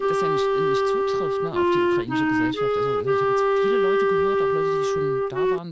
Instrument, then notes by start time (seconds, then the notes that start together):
clarinet
0.00 G4
1.52 F4
2.07 D#4
2.53 G#4
3.04 G4
5.32 F#4